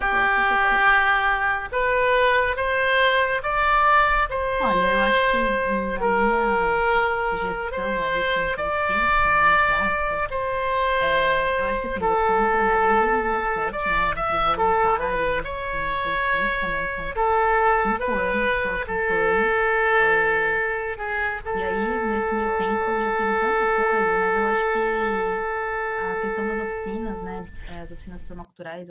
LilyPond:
\new Staff \with { instrumentName = "oboe" } { \time 4/4 \tempo 4 = 70 g'2 b'4 c''4 | d''4 c''2 ais'4~ | ais'4 c''4 d''2 | c''2 a'2 |
d''8 e''8 a'8 b'8 cis''2 | a'4 b'4 a'2~ | a'8 gis'8 a'2.~ | a'1 | }